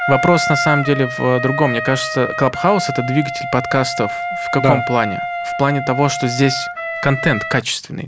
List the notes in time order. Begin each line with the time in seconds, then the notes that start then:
0.00 F5
0.83 D#5
2.53 F5
6.75 E5